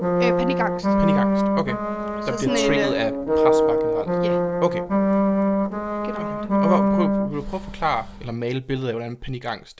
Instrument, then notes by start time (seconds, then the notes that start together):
bassoon
0.00 F3
0.82 G3
1.66 G#3
2.44 C#3
3.25 D#3
4.05 F3
4.89 G3
5.70 G#3
6.48 G3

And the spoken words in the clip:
Øh, panikangst. panikangst? Okay. Der Så bliver sådan en, trigget øh, af pres bare generelt? ja. Okay. Generelt. okay. Og hvad, prøv, vil du prøve at forklare, eller male et billede af, hvordan panikangst